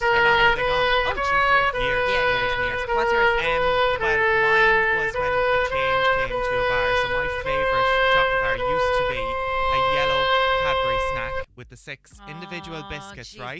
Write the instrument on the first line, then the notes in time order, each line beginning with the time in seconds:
oboe
0.01 A#4
0.57 B4
1.16 C#5
1.73 B4
2.87 A#4
3.43 B4
3.99 A4
5.14 B4
5.70 C5
6.30 B4
7.44 C5
8.57 B4
9.15 C5